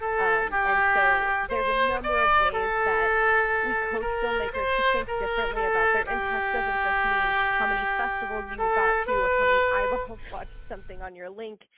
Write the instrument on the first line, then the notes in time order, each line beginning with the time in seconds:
oboe
0.00 A4
0.50 G4
1.49 C5
2.03 D5
2.52 A4
4.01 A#4
4.53 C5
5.07 A#4
5.54 A4
6.05 G4
8.58 A4
9.06 B4